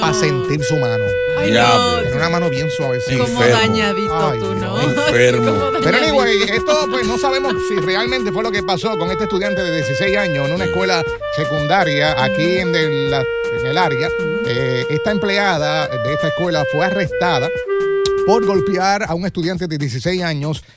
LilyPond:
\new Staff \with { instrumentName = "clarinet" } { \time 4/4 \tempo 4 = 102 fis'4 b'2.~ | b'2 a'2 | b'4 a'4. g'8 fis'4~ | fis'2. a'4 |
c''2 ais'4 d''4 | c''4. ais'2~ ais'8~ | ais'2~ ais'8 c''8 d''4 | c''4 b'4 g'2 | }